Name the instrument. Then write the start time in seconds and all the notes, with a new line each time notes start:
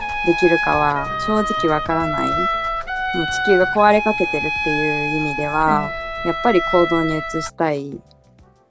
oboe
0.00 G#5
0.95 D#5
1.89 E5
2.86 F#5
3.78 G#5
5.66 E5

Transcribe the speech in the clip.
できるかは正直わからない。もう地球が壊れかけてるっていう意味では、うん、やっぱり行動に移したい